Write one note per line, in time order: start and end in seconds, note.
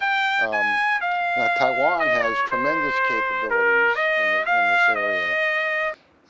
0.00 0.50 G5
0.51 1.01 G#5
1.01 1.99 F5
1.99 2.22 D#5
2.22 2.47 C#5
2.50 3.50 C5
3.50 3.95 A#4
3.95 4.44 D#5
4.45 4.95 F5
4.95 5.94 D#5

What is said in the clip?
Um, now, Taiwan has tremendous capabilities in this, in this area.